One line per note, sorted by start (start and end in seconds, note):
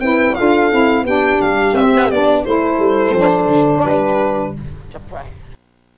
0.00 0.35 C4
0.00 0.35 E4
0.00 0.36 B4
0.00 0.34 G5
0.34 0.72 D4
0.34 0.70 F4
0.34 1.05 A4
0.34 1.04 F5
0.70 1.02 C4
0.70 1.05 E4
1.02 1.37 B3
1.02 1.75 D4
1.02 2.44 G4
1.02 1.41 G5
1.41 1.73 G3
1.41 1.75 F5
1.73 2.08 C4
1.73 2.10 C4
1.73 2.10 E5
2.10 2.45 B3
2.10 2.45 D4
2.10 2.44 D5
2.44 2.79 A3
2.44 3.15 E4
2.44 3.82 A4
2.44 3.83 C5
2.79 3.13 G3
3.13 3.47 F3
3.13 4.55 D4
3.47 3.82 D3
3.82 4.55 G3
3.82 4.52 G4
3.82 4.53 B4